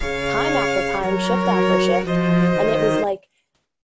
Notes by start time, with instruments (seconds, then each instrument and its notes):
0.00 cello C#3, viola G#4, violin C#5 F5
1.00 cello F#3, viola F#4, violin A#4 C#5
2.04 cello F3, violin C5 D#5
2.54 cello D#3